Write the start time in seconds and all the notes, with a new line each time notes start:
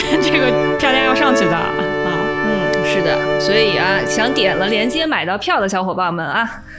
0.00 D3 F#4 A4 D5
0.79 A3 E4 C#5
1.55 D3 F#4 D5